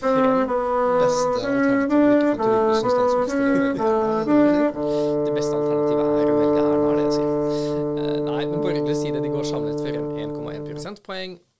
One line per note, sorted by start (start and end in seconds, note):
0.02 0.46 C4
0.46 1.41 B3
1.41 1.88 C#4
1.88 2.36 D4
2.38 2.82 A3
2.82 3.27 B3
3.27 3.74 C#4
3.78 4.25 A3
4.25 4.72 D4
4.73 10.85 D3